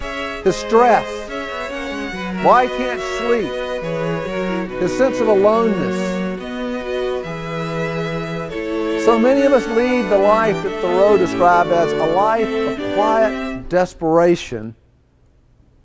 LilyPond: <<
  \new Staff \with { instrumentName = "violin" } { \time 4/4 \tempo 4 = 141 e''4 dis''2 e''4 | fis''4. e''8 dis''4 e''4 | dis''4 cis''2 b'4~ | b'4 cis''2 dis''4~ |
dis''4 e''2. | cis''2 fis''2 | e''8 fis''16 g''16 e''2 d''4~ | d''4 e''4 d''4 e''4 | }
  \new Staff \with { instrumentName = "violin" } { \time 4/4 cis''4 c''2 cis''4~ | cis''4 b'8 ais'8 b'4 cis''4 | b'2 ais'4 fis'4~ | fis'1 |
b'1 | a'2. b'4~ | b'8 g'8 a'4. g'8 fis'4~ | fis'4 a'4 g'2 | }
  \new Staff \with { instrumentName = "viola" } { \time 4/4 gis'1 | cis'4 fis'2.~ | fis'4 gis'4 fis'8 e'8 dis'4~ | dis'4 ais2 b4 |
fis'4 gis'2. | e'2 d'2~ | d'4. b8 cis'4 a4~ | a4 c'4 d'4 c'4 | }
  \new Staff \with { instrumentName = "cello" } { \time 4/4 cis'4 gis2 cis'8 b8 | ais8 gis8 fis4 b4 ais4 | b4 e4 fis4 b,4~ | b,4 fis2 b4~ |
b4 e2. | a2 d'8 cis'8 b8 a8 | g8 e8 a4 a,4 d4~ | d4 a4 b4 c'4 | }
>>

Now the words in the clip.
his stress, why he can't sleep, his sense of aloneness. So many of us lead the life that Thoreau described as a life of quiet desperation